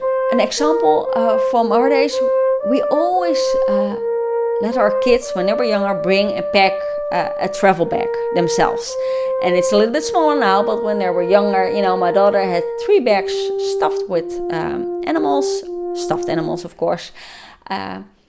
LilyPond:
\new Staff \with { instrumentName = "horn" } { \time 4/4 \tempo 4 = 115 c''4 ais'4 c''4 ais'4 | c''4 d''4 c''4. ais'8~ | ais'4 c''4 d''2~ | d''2. ais'4~ |
ais'4 c''2 ais'4~ | ais'1~ | ais'4 g'2 f'4~ | f'4 g'4 f'2 | }